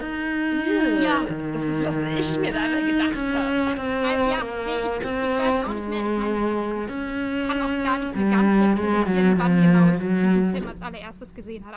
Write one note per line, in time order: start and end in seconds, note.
0.00 1.25 D#4
1.28 2.51 D#3
2.51 3.13 D#4
3.14 3.76 C#4
3.76 4.38 C4
4.38 5.00 A#3
5.03 5.65 C4
5.65 6.88 G#3
6.88 8.13 C#4
8.15 8.77 G3
8.77 9.06 G#3
9.06 9.36 F#3
9.36 9.99 F3
9.99 10.61 F#3